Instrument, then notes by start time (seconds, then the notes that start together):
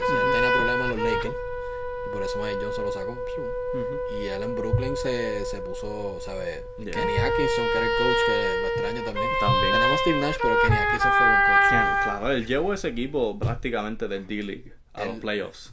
oboe
0.00 B4
0.96 A#4
1.24 B4
6.94 A#4
9.15 C5
10.39 A#4
10.69 G#4
10.99 G4